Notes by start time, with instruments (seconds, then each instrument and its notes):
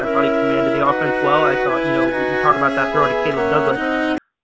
0.00 bassoon C#4, cello E4, clarinet A#4 E5
0.84 bassoon D#4, cello F#4, clarinet B4 F#5
1.67 bassoon E4, cello E4, clarinet G#5
2.11 bassoon D#4, cello F#4
2.48 bassoon C#4, cello G#4, clarinet E5
2.90 bassoon B3
3.34 bassoon A#3, cello C#4, clarinet F#5
3.74 bassoon C4, cello D#4, clarinet D#5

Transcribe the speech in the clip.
I thought he commanded the offense well. I thought, you know, you talk about that throw to Caleb Douglas.